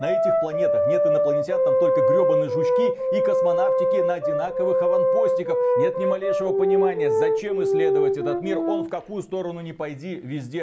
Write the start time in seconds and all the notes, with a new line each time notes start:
0.00 E5
0.50 D5
1.48 C5
2.47 B4
2.97 C5
4.21 D5
4.47 C5
5.44 B4
5.93 C5
6.21 D5
6.45 G4
6.93 A4
7.46 G4
8.18 F4
8.41 E4